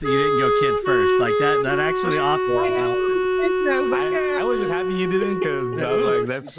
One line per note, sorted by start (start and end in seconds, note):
0.03 0.83 G#4
0.83 1.24 F#4
1.24 1.65 G#4
1.66 5.82 F#4
5.84 6.25 G#4